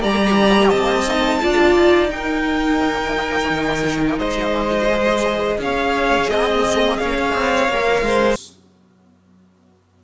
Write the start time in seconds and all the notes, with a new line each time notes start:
0.00 G3 G4 D5 A#5
0.68 C4 D#5 A5
1.07 D#4
1.41 D4 F4 D5
1.75 D#4
2.09 D#4 A#4 G5
3.50 D#3
4.18 G#3 C5 D#5
4.89 G#4
5.57 C#4 F5
5.63 C#5
6.29 C4 D#5
6.96 C#4 C#5 F5
7.33 C4
7.68 A#3 A#4
8.02 G#3 C5